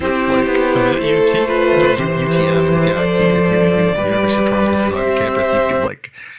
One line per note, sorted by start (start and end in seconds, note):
0.00 0.46 C4
0.00 1.46 E4
0.00 1.00 G4
0.00 2.95 C5
0.46 0.95 B3
0.98 1.96 A3
0.98 1.48 A4
1.47 1.96 F4
1.47 1.97 B4
1.98 2.95 E3
1.98 2.96 G4
1.98 3.95 C5
2.95 3.93 F3
2.95 3.94 A4
2.95 4.92 D5
3.95 4.92 G3
3.95 5.88 G4
3.95 4.94 B4
4.92 5.88 C4
4.92 5.88 C5
4.92 5.88 E5